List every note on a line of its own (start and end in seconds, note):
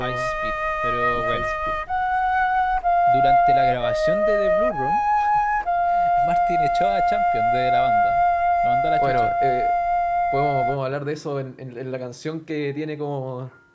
0.00 1.86 D#5
1.87 2.80 F#5
2.82 3.76 F5
3.76 4.70 D#5
4.70 5.63 G#5
5.64 10.78 F5